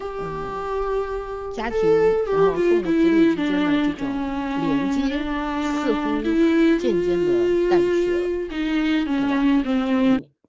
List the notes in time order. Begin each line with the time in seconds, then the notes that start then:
0.00 G4
1.70 A4
2.26 G4
2.54 F4
2.85 E4
3.37 D4
3.98 C#4
5.10 D4
6.24 E4
6.80 F4
8.51 D#4
9.06 C#4
9.64 C4